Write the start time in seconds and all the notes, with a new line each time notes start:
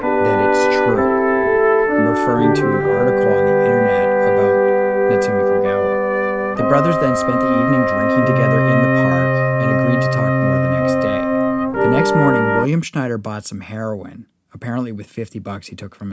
0.00 B3 D4 G4 B4
0.95 C4 E4 A4
1.43 A3
1.87 D4 F#4
2.35 D3 G4
2.58 C4
2.83 G3 B3 G4
5.64 D5
6.55 C4 D#5
8.21 C3
10.79 C4
11.73 G3 D4 A#4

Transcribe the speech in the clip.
that it's true, referring to an article on the internet about Natsumi Kogawa. The brothers then spent the evening drinking together in the park and agreed to talk more the next day. The next morning, William Schneider bought some heroin, apparently with 50 bucks he took from